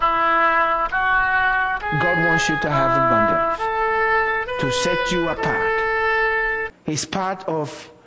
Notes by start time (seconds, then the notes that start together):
0.00 E4
0.90 F#4
1.81 G#4
2.70 E4
3.57 A4
4.47 B4
5.37 A4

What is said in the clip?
God wants you to have abundance, to set you apart. He's part of